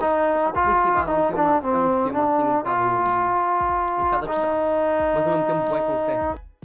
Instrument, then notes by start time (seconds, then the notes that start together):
trombone
0.00 D#4
0.55 F4
1.06 D#4
1.35 D4
1.62 C4
2.12 D4
2.65 F4
4.27 D#4